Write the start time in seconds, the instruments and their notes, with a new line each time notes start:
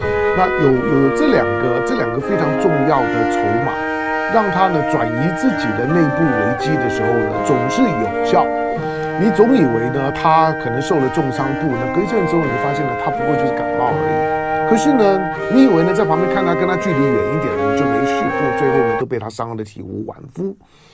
0.00 double bass G#3, horn G#4, trumpet B4, flute D#5
0.40 horn F#4
0.71 double bass A#3, horn F4, trumpet A#4, flute D5
2.20 double bass C4, horn D#4, trumpet G#4, flute D#5
2.55 flute F5
2.90 double bass D4, horn F4, trumpet A#4
3.64 double bass D#4, horn D#4, flute G5
4.72 flute F5
5.15 flute G5
5.46 double bass D4
5.85 double bass C4, horn D4, trumpet D5
6.23 double bass B3
6.59 double bass C4, horn D#4, trumpet G4
6.94 double bass A#3
7.32 double bass G#3, trumpet C5, flute F5
8.04 double bass A#3, horn D4, trumpet A#4
8.76 double bass D#3, horn D#4, flute G5
10.96 double bass D#4
11.33 double bass D4
11.70 double bass C4, trumpet C5
12.06 double bass A#3
12.44 double bass G#3, flute F5
13.15 double bass A#3, horn D4, trumpet A#4
13.90 double bass D#3, horn D#4, flute G5
15.36 double bass D#4, horn G4, flute D#5
16.09 double bass C4, trumpet C5
16.80 double bass G#3, horn G#4
17.54 double bass C#4, trumpet C#5, flute F5
18.27 double bass C4, horn A#4, flute G5
18.64 double bass A#3